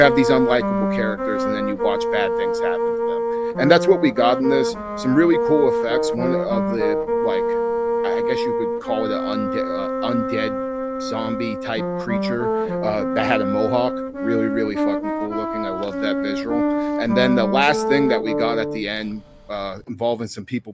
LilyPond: \new Staff \with { instrumentName = "bassoon" } { \time 4/4 \tempo 4 = 102 ais4 g4 c'4 ais4~ | ais2 f4 c'8 ais8 | gis4 ais4 dis8 f8 g8 dis8 | ais2. c'4~ |
c'1 | f8 g8 a8 f8 c'2 | cis'4 d'8 dis'8 e'4 cis'4 | d'4 g4 a4 d4 | }